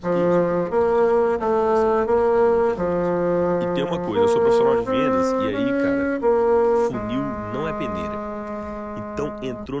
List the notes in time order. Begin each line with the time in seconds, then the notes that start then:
0.03 F3
0.70 A#3
1.39 A3
2.06 A#3
2.76 F3
4.13 A#3
4.85 C4
5.51 C#4
6.21 A#3
6.92 G#3